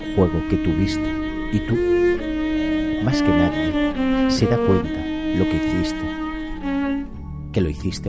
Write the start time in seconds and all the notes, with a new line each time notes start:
0.00 D#4
1.74 F4
2.20 D#4
3.10 D4
3.52 D#4
3.71 D4
3.95 C4
4.41 A#3
4.83 D#4
6.61 C#4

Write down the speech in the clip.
juego que tuviste y tú, más que nadie, se da cuenta lo que hiciste, que lo hiciste